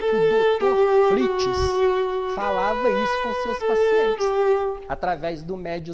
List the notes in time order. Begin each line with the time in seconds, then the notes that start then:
0.00 A4
0.60 G4
1.19 F#4
2.41 B4
3.59 A4
4.18 G4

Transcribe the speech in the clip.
que o Dr. Fritz falava isso com seus pacientes, através do médio